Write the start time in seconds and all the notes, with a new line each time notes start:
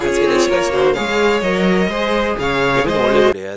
0.00 C#4 F4 G#4 C#5
0.25 C4
0.48 A#3 A#4
0.71 F#4 C5
0.93 G#3 G#4 C#5 F5
1.41 F#3 A#4 D#5
1.87 G#3 G#4 C5
2.38 C#3 C#5 F5
2.85 G#3 C5 D#5
3.09 F#4